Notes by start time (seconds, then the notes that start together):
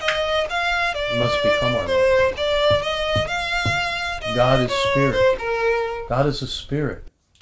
0.00 D#5
0.49 F5
0.94 D5
1.86 C5
2.36 D5
2.82 D#5
3.27 F5
4.21 D#5
4.68 C#5
5.12 C5
5.38 A#4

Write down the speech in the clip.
It must become our life. God is spirit. God is a spirit.